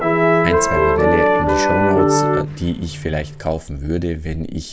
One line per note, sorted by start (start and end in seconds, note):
0.00 0.50 E3
0.00 0.99 E4
0.00 0.47 G#4
0.00 0.49 E5
0.47 0.74 A3
0.47 1.44 A4
0.47 0.97 C5
0.75 0.96 G3
0.96 1.45 F#3
0.96 2.47 D4
0.96 1.46 D5
1.46 1.93 G3
1.46 2.21 G4
1.46 1.96 B4
1.93 2.42 D3
1.93 2.45 A4
2.21 2.46 F#4